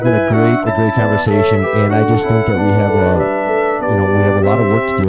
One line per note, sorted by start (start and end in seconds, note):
0.00 0.32 E4
0.00 0.32 B4
0.00 0.95 E5
0.00 0.33 G#5
0.32 0.64 D4
0.32 0.63 F#4
0.32 0.64 F#5
0.64 0.95 C#4
0.64 1.26 E4
0.64 1.29 A5
0.96 1.27 B3
0.96 1.28 D5
1.26 1.88 A3
1.26 1.58 A4
1.26 1.61 C#5
1.26 1.90 E5
1.62 1.89 G4
1.62 1.91 B4
1.88 2.20 D4
1.88 2.20 F#4
1.88 2.54 A4
1.88 3.16 F#5
2.21 2.53 C#4
2.21 2.53 E4
2.53 2.84 B3
2.53 4.42 D4
2.53 3.82 B4
2.87 3.14 A3
3.14 3.45 G3
3.14 3.81 E5
3.46 3.78 A3
3.79 4.42 B3
3.79 5.04 G4
3.79 4.43 D5
4.42 5.04 C4
4.42 5.04 E5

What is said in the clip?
been a great a great conversation, and I just think that we have a you know we have a lot of work to do,